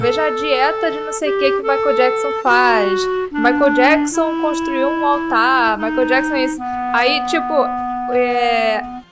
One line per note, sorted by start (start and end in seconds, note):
0.00 1.23 A4
1.23 1.61 G4
1.61 2.44 A4
2.45 3.28 F#4
3.31 4.11 D4
4.11 5.75 E4
5.75 6.56 D#4
6.56 9.03 B3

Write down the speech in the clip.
veja a dieta de não sei o que que o Michael Jackson faz. Michael Jackson construiu um altar. Michael Jackson é isso. Aí, tipo, é,